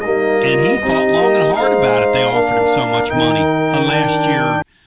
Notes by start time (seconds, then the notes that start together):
0.00 G3 A#3 D#4 D#5
0.39 F4
0.82 C4 D#4 G4
1.18 A#3
1.56 G#3 C5 F5
2.31 A#3 D4 A#4
3.08 D#3 D#4 G5
3.90 D4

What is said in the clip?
and he thought long and hard about it. They offered him so much money uh, last year